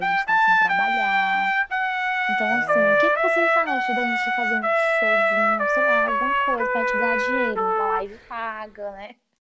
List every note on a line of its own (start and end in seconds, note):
0.00 0.24 G5
0.26 0.69 A5
0.69 1.66 G5
1.70 2.67 F#5
2.67 3.16 D5
3.16 3.65 E5
3.66 4.62 F#5
4.62 5.58 E5
5.58 6.07 D5
6.07 6.56 C#5
6.59 7.55 B4
7.55 8.04 A4